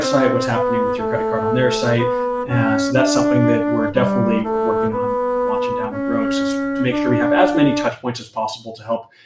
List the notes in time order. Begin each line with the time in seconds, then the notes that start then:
0.00 C4
0.52 B3
0.97 A3
1.96 B3
2.48 C#4
2.93 D4
3.94 G3
4.43 A3
4.90 B3
5.90 C#4
6.89 D4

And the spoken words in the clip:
site, what's happening with your credit card on their site. Uh, so that's something that we're definitely working on launching down the road so to make sure we have as many touch points as possible to help